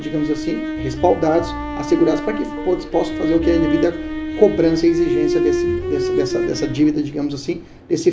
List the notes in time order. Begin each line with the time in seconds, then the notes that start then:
0.00 D#4
0.96 D4
2.92 D#4
3.40 D4
3.90 D#4
4.85 F4
5.82 F#4
6.29 F4
6.52 D#4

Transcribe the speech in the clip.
digamos assim, respaldados, assegurados para que possam fazer o que é devido à cobrança e exigência desse, desse, dessa, dessa dívida, digamos assim, desse